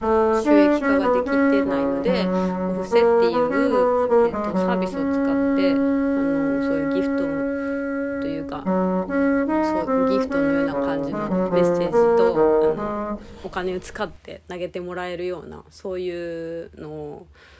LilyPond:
\new Staff \with { instrumentName = "bassoon" } { \time 4/4 \tempo 4 = 146 a4 d'4 cis'8 b8 cis'4 | cis4 fis2 ais4 | b8 cis'8 b4 ais8 gis8 fis4 | cis'1~ |
cis'1~ | cis'4 fis4 cis'4 dis'4 | c'4 cis'4 cis4 gis8 fis8 | f4 ais4 dis4 gis4 | }